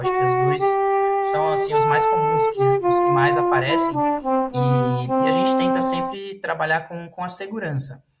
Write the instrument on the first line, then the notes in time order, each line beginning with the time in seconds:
saxophone
0.02 F#4
0.57 G4
1.69 A4
2.54 G4
2.79 F4
3.64 E4
3.92 D4
4.21 C4
4.50 B3
5.04 C4